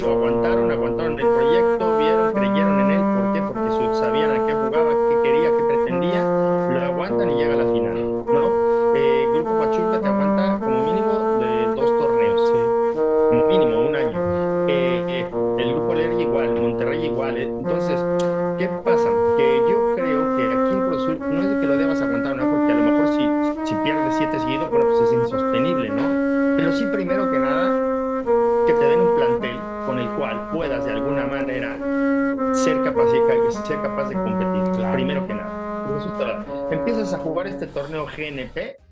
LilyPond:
\new Staff \with { instrumentName = "bassoon" } { \time 4/4 \tempo 4 = 51 ais,4 ais8 a8 g4 a4 | ais4 f4 ais,4 ais4 | a8 g8 a4 ais4 dis4 | f4 ais,2 f4 |
ais4 c'4 cis'4 d'4 | dis'4 ais8 c'8 cis'4 c'4 | ais4 gis4 cis4 cis'8 c'8 | ais8 gis8 fis4 gis4 cis4 | }